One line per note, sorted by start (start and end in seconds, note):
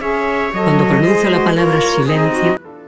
0.00 0.52 C#4
0.00 0.51 G#4
0.00 1.02 C#5
0.00 0.51 E5
0.53 1.04 F#3
0.53 1.04 A4
0.53 1.55 D#5
1.02 1.57 G#3
1.02 1.28 G#4
1.02 1.54 C5
1.28 1.53 F#4
1.54 2.06 A#3
1.54 2.05 F4
1.54 2.05 A#4
1.54 2.07 C#5
2.05 2.57 C4
2.05 2.57 D#4
2.05 2.31 G#4
2.05 2.57 D#5
2.32 2.57 F#4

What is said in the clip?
Cuando pronuncio la palabra silencio,